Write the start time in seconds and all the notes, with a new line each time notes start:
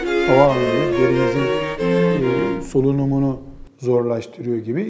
0.00 C#4 F4 G#4 F5
0.26 A#4
0.48 A3 F#4 C5 D#5
0.70 F4
0.91 A#3 A#4 C#5
1.13 C5
1.34 D#3 F#4 C#5
1.59 D#4
1.77 F3 C4 A4 C5
2.02 C#4
2.11 D#4
2.20 A#2 C#4 F4 A#4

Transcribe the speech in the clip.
Hava almıyor, derinizin e, solunumunu zorlaştırıyor gibi.